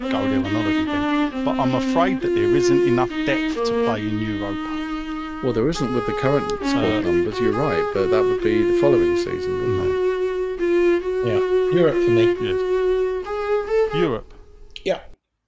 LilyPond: \new Staff \with { instrumentName = "viola" } { \time 4/4 \tempo 4 = 136 c'4 dis'4 d'4 c'4~ | c'4 f'2 dis'4 | ais4 dis'2.~ | dis'4 gis'2 cis'8 dis'8 |
f'8 fis'8 gis'4 fis'4 f'4~ | f'4 fis'2. | f'4 fis'2 f'4 | fis'2 gis'4 a'8 gis'8 | }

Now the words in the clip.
Go there on holiday then. But I'm afraid that there isn't enough depth to play in Europa. Well, there isn't with the current squad Uh, numbers. You're right, but that would be the following season, wouldn't No. it? Yeah. Europe for me. Yes. Europe. Yeah.